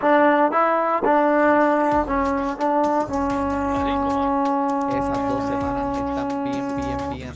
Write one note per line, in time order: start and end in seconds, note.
0.01 0.51 D4
0.51 1.02 E4
1.04 2.06 D4
2.06 2.57 C#4
2.57 3.08 D4
3.08 7.17 C#4